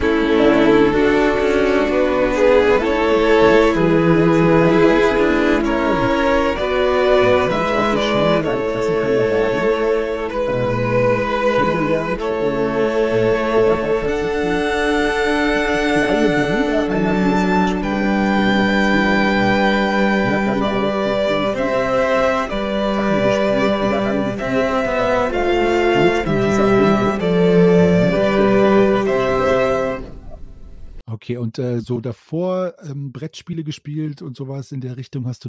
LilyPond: <<
  \new Staff \with { instrumentName = "violin" } { \time 4/4 \tempo 4 = 64 a'2 b'4 cis''4 | b'2 cis''4 d''4 | e''8 d''8 cis''2 b'4~ | b'4 cis''2 fis''4~ |
fis''2 a''4 g''4~ | g''2 d''4 e''4 | d''2 e''4 f''4 | e''4 d''2 e''4 | }
  \new Staff \with { instrumentName = "violin" } { \time 4/4 e'4 fis'4. gis'8 a'4 | gis'2 ais'4 b'4~ | b'4 a'2 b'4~ | b'4 a'2.~ |
a'2. b'4~ | b'2. c''4 | b'2 c''2~ | c''2 b'4 c''4 | }
  \new Staff \with { instrumentName = "viola" } { \time 4/4 cis'4 d'2 e'4~ | e'2. fis'4 | e'1~ | e'2. d'4~ |
d'1~ | d'2 g'2~ | g'2. f'4 | g'4 a'4 g'2 | }
  \new Staff \with { instrumentName = "cello" } { \time 4/4 a4 d'8 cis'8 b4 a4 | e4 e'8 d'8 cis'4 b4 | gis4 a2 gis4~ | gis4 a2 d'4~ |
d'2 fis4 g4~ | g2. c'4 | g2 c'8 b8 a4 | g4 f4 g4 c4 | }
>>